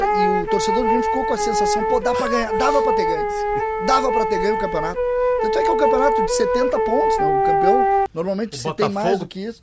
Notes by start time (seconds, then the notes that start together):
0.00 G#4
0.46 A4
1.35 G#4
1.78 A4
2.01 B4
2.22 C#5
2.48 A4
3.14 G#4
3.59 A4
4.94 B4
5.39 A4
6.27 B4
6.74 A4
7.18 G4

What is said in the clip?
a- e o torcedor do Grêmio ficou com a sensação, pô, dá pra ganhar, dava pra ter ganho. Dava pra ter ganho o campeonato. Tanto é que é um campeonato de 70 pontos, né? O campeão, normalmente, O se tem mais do que isso.